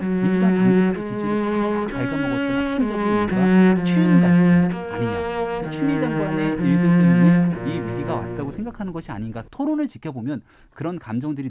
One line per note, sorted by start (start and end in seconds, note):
0.00 0.94 F#3
0.94 1.88 G#3
1.90 2.80 C#4
2.80 3.27 G#3
3.30 3.76 F#3
3.76 4.70 F3
4.71 5.64 A#3
5.64 6.58 D#3
6.58 7.52 F3
7.54 8.48 A#2